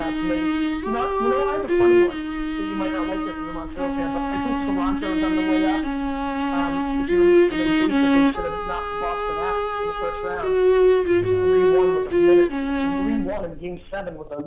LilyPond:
\new Staff \with { instrumentName = "viola" } { \time 4/4 \tempo 4 = 144 dis'2 g'2 | f'4 dis'2.~ | dis'4 cis'2. | dis'2 cis'2~ |
cis'4 f'4 dis'4 cis'4 | gis'1~ | gis'4 fis'4. f'8 fis'4~ | fis'4 f'4 cis'2 | }